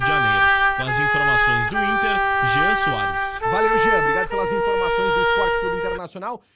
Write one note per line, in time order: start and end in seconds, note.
0.00 0.84 G4
0.86 1.71 G#4
1.73 3.41 G4
3.41 4.26 A4
4.29 5.99 A#4